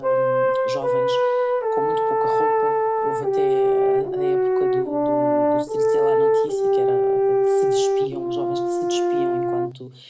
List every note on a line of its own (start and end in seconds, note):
0.02 0.81 C5
0.81 1.61 B4
1.61 3.23 A4
3.23 4.04 G4
4.06 4.85 F#4
4.85 5.66 D4
5.67 6.48 A4
6.48 8.10 G4
8.11 9.71 F4